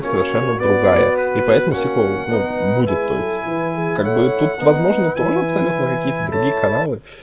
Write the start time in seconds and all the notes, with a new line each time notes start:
0.00 A#3 C#4 F#4 C#5
0.58 B3 D5
1.17 B4
1.70 A#3 C#4 F#5
2.30 B3 D#4 B4
2.85 G#3 E4 G#5
3.14 F#3 A4
3.45 E3 B4
3.74 G#4
4.00 A3 C#5 F#5
4.57 B3 D#4 B4
5.15 E3 E4 G#5
6.29 A3 C#5 A5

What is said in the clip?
совершенно другая. И поэтому сиквел, ну, будет, то есть как бы тут, возможно, тоже абсолютно какие-то другие каналы.